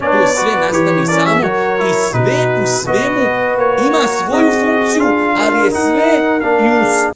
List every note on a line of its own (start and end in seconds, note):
0.00 0.70 B3
0.00 0.35 D4
0.00 0.35 C#5
0.00 0.72 D5
0.35 0.72 F#4
0.35 1.06 B4
0.70 1.40 E3
0.70 1.07 G4
0.70 1.07 C#5
1.07 1.42 C#4
1.07 1.26 A#4
1.07 1.25 D5
1.25 1.43 G#4
1.25 1.42 E5
1.40 2.12 F#3
1.40 1.78 F#4
1.40 2.14 A#4
1.40 2.13 C#5
1.78 2.12 E4
2.12 2.84 B2
2.12 2.83 D#4
2.12 2.86 F#4
2.12 2.84 B4
2.86 3.56 B3
2.86 4.98 F#4
2.86 3.92 B4
2.86 3.58 D#5
3.56 4.28 A#3
3.56 4.30 C#5
3.92 4.28 A#4
4.28 5.01 C4
4.28 5.35 G#4
4.28 4.99 D#5
4.98 5.72 D4
4.98 5.70 F4
4.98 5.70 F5
5.37 6.77 A#4
5.70 6.41 D#4
5.70 6.42 D#4
5.70 6.40 F#5
6.40 7.13 A#3
6.40 7.13 D4
6.40 7.11 F5
6.77 7.13 G#4